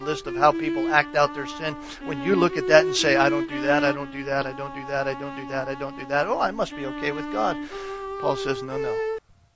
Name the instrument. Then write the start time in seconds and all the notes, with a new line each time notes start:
viola
0.00 G4
0.25 F4
0.50 E4
0.97 D4
2.00 C#4
2.48 F#4
2.98 E4
3.48 D4
3.96 C#4
6.70 D4
7.70 G4
8.71 A4